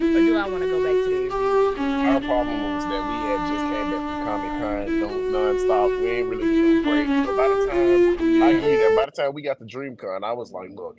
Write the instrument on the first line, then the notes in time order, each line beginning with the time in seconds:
viola
0.00 E4
0.45 F#4
1.30 G4
1.76 C#4
2.21 D4
4.86 E4
5.09 F#4
6.41 E4
6.83 D4
7.05 C#4
7.25 G4
7.72 F4
8.19 E4
8.61 A4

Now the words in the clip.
Or do I want to go back to the Airbnb? Our problem was that we had just came back from Comic Con, no nonstop. We ain't really get no break. So by the time yeah. I give you that, by the time we got to DreamCon, I was like, look,